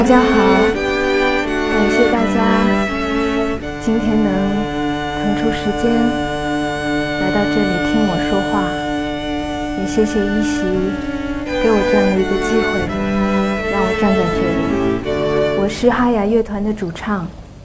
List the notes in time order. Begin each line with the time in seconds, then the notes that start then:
0.00 A3 C4 A4 F#5
0.72 B3 D4 G4 G5
1.42 A3 F#4 F#5
2.16 G3 B4 E5
2.87 A3 C#4 A4
3.59 D3 D4 F#5
10.03 D4
10.74 C#4
11.45 B3 B4 G5
12.15 A3 F#4 F#5
12.88 G3 B4 E5
13.57 A3 A4
14.30 A2 C#4
14.68 G4
15.01 D3 A3 F#4 D5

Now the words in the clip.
大家好，感谢大家今天能腾出时间来到这里听我说话，也谢谢一席给我这样的一个机会，让我站在这里。我是哈雅乐团的主唱，